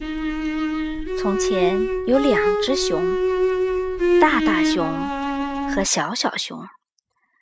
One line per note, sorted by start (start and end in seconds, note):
0.00 1.06 D#4
1.06 2.12 F#4
2.13 2.66 G#4
2.67 3.99 F#4
3.99 4.25 F4
4.27 4.77 D#4
4.77 5.83 C#4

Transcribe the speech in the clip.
从前有两只熊，大大熊和小小熊。